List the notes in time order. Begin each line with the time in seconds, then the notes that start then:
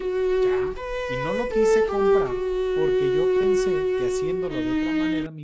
0.00 F#4
0.76 B4
1.51 A4
1.88 G4
2.25 F#4
4.50 D#4